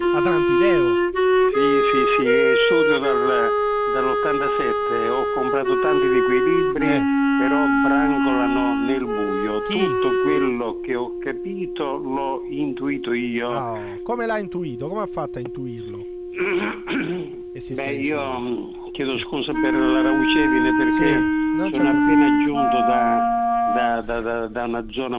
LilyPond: \new Staff \with { instrumentName = "clarinet" } { \time 4/4 \tempo 4 = 80 f'4. fis'8 gis'4 ais'4 | gis'2.~ gis'8 fis'8~ | fis'4 cis'2. | gis'4 fis'4 f'2~ |
f'1~ | f'1~ | f'2 dis'2~ | dis'4 d'4 ais2 | }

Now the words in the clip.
atlantideo. Sì, sì, sì, e studio dal- dall'87, ho comprato tanti di quei libri, Eh. Però brancolano nel buio. Chi? Tutto quello che ho capito l'ho intuito io. Oh, come l'ha intuito? Come ha fatto a intuirlo? E Beh, io chiedo scusa per la raucedine perché Sì, sono appena giunto da, da- da- da- da una zona